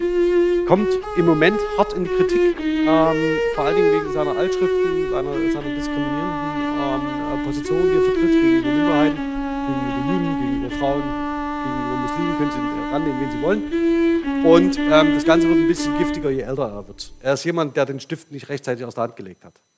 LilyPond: \new Staff \with { instrumentName = "viola" } { \time 4/4 \tempo 4 = 118 f'4. fis'8 gis'2 | fis'8 f'8 dis'4 ais'4 gis'4 | fis'2~ fis'8 e'8 d'4~ | d'2. fis'4 |
e'4 d'4 cis'2~ | cis'4 d'2.~ | d'2. e'4 | cis'4 d'4 e'4 d'4 | }